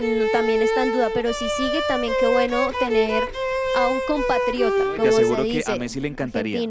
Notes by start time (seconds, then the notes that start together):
0.00 A4
1.25 D5
2.06 C5
2.49 C#5
2.73 B4
2.89 A4
3.08 B4
3.33 C5
4.15 B4
4.56 G4
4.98 A4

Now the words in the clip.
no- también está en duda, pero si sigue también qué bueno tener a un compatriota, No, y como te aseguro se que a Messi le encantaría.